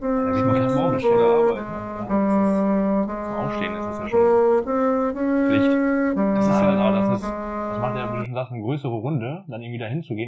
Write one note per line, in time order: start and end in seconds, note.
0.00 1.02 C4
1.02 1.53 A#3
1.53 2.05 G#3
2.08 3.06 G3
3.06 4.10 G#3
4.11 4.62 A#3
4.65 5.13 C4
5.13 6.15 C#4
6.15 7.18 G3
7.21 8.24 G#3